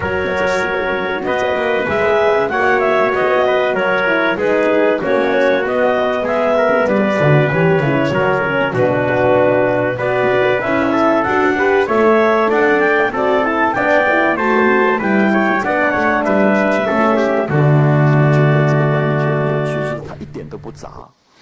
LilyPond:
<<
  \new Staff \with { instrumentName = "clarinet" } { \time 4/4 \tempo 4 = 96 cis''2 dis''4 e''4 | fis''8 e''8 dis''4 cis''4 b'4 | cis''4 dis''4 e''4 d''4 | cis''2 b'2 |
d''4 e''4 fis''4 e''4 | fis''8 g''8 d''8 a''8 g''4 a''4 | g''4 fis''4 e''2 | d''1 | }
  \new Staff \with { instrumentName = "trumpet" } { \time 4/4 ais'2 b'2 | cis''4. b'8 ais'4 gis'4 | fis'2 gis'8 ais'8 b'4~ | b'4 ais'4 fis'2 |
b'4. a'4 b'8 cis''4 | d''4 a'4 d''4 c''4 | b'8 cis''8 d''8 cis''8 b'4 a'8 g'8 | fis'1 | }
  \new Staff \with { instrumentName = "horn" } { \time 4/4 fis'2. gis'4 | fis'2~ fis'8 e'8 dis'4 | cis'4 b2~ b8 fis'8 | g'8 e'8 fis'8 cis'8 d'2 |
fis'4 e'4 fis'8 g'8 a'4~ | a'4 fis'8 e'8 d'8 e'8 fis'4 | e'4 d'2 cis'4 | a1 | }
  \new Staff \with { instrumentName = "double bass" } { \time 4/4 fis2 b8 ais8 gis4 | ais4 b4 fis4 gis4 | ais4 b4 gis4 g8 d8 | e8 cis8 fis4 b,2 |
b4 cis'4 d'4 a4 | d'4 c'4 b4 a4 | g4 b8 a8 g4 a4 | d1 | }
>>